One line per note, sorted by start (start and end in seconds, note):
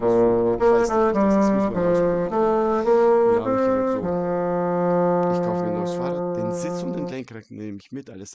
0.00 0.57 A#2
0.59 0.87 A#3
0.88 1.13 A3
1.13 1.70 G3
1.74 2.29 F3
2.29 2.84 A3
2.84 3.41 A#3
3.44 4.01 C4
4.01 7.13 F3